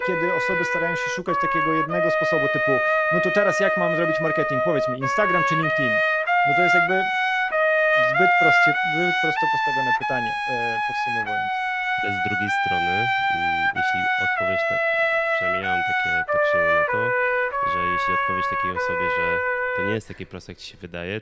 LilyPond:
\new Staff \with { instrumentName = "trumpet" } { \time 4/4 \tempo 4 = 96 b'2 cis''4 dis''4~ | dis''1 | cis''4 dis''4 f''4 fis''4 | dis''4 f''4 fis''4 a''4 |
gis''2 fis''2 | g''2 fis''4 e''4~ | e''4 fis''4 d''4 b'4 | cis''2 b'2 | }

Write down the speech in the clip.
kiedy osoby starają się szukać takiego jednego sposobu, typu, no to teraz jak mam zrobić marketing? Powiedz mi, Instagram czy LinkedIn? No to jest jakby zbyt, proście, zbyt prosto postawione pytanie, e, podsumowując. Ale z drugiej strony, mm, jeśli odpowiesz tak, przynajmniej ja mam takie patrzenie na to, że jeśli odpowiesz takiej osobie, że to nie jest takie proste, jak ci się wydaje,